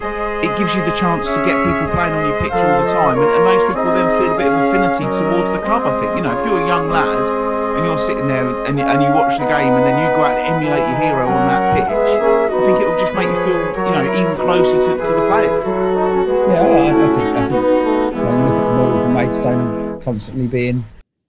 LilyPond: <<
  \new Staff \with { instrumentName = "flute" } { \time 4/4 \tempo 4 = 96 dis''2 e''4 dis''4 | f''8 dis''8 cis''4 dis''4 f''4 | dis''2 cis''4 dis''4~ | dis''2 f''4 fis''4~ |
fis''4 gis''4 fis''4 e''4 | dis''4 cis''2 b'4~ | b'4 a'4 gis'4 fis'4~ | fis'4 e'2. | }
  \new Staff \with { instrumentName = "viola" } { \time 4/4 c''2 cis''4 c''4~ | c''4 ais'4 gis'2 | ais'4 gis'2.~ | gis'2. b'4~ |
b'2 ais'4 gis'4 | fis'8 b'4. ais'4 fis'4 | gis'4 fis'4. e'4 dis'16 cis'16 | dis'4 b2. | }
  \new Staff \with { instrumentName = "trombone" } { \time 4/4 gis'1 | a'4 f'4 dis'4 cis'4~ | cis'4 c'4 f'4 c'4~ | c'2 cis'4 dis'4~ |
dis'4 e'8 dis'8 cis'4 b8 cis'8 | dis'4 gis'4 fis'8 e'8 dis'4 | e'4. dis'16 cis'16 b4 cis'4 | b8 a8 gis2. | }
  \new Staff \with { instrumentName = "bassoon" } { \time 4/4 gis2 cis'4 gis4 | f4 ais4 c'4 cis'4 | fis4 gis4 cis4 gis4~ | gis2 cis'4 b4~ |
b4 e4 fis4 gis8 ais8 | b4 f4 fis4 b,4 | e4 fis4 gis4 a4 | b4 e2. | }
>>